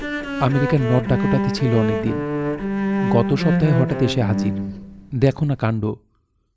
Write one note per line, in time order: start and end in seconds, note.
0.00 0.24 D4
0.24 0.50 C#4
0.51 0.77 B3
0.78 1.04 A3
1.05 1.57 G3
1.58 2.06 A3
2.06 2.58 D3
2.59 3.37 G3
3.39 3.63 F3
3.63 3.89 E3
3.91 4.17 C3
4.18 4.70 G2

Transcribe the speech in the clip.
আমেরিকার নর্থ ডাকোটাতে ছিল অনেক দিন গত সপ্তাহে হঠাৎ এসে হাজির। দেখো না কাণ্ড।